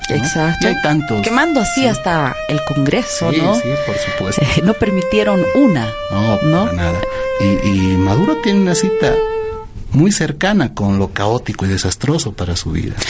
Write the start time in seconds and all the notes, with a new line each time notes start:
0.00 G5
0.99 F5
1.91 D#5
2.90 D5
4.80 C5
5.81 D5
6.78 C5
7.76 A#4
8.68 A4